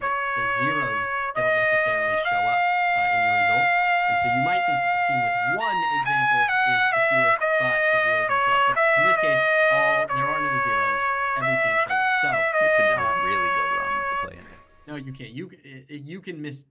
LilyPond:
\new Staff \with { instrumentName = "trumpet" } { \time 4/4 \tempo 4 = 134 cis''2. dis''4~ | dis''4 f''2.~ | f''1~ | f''8 ais''4 gis''4 fis''4 e''8~ |
e''8 dis''2 cis''4 e''8~ | e''8 dis''2 cis''4.~ | cis''4. e''4 fis''4 e''8 | dis''4 cis''2. | }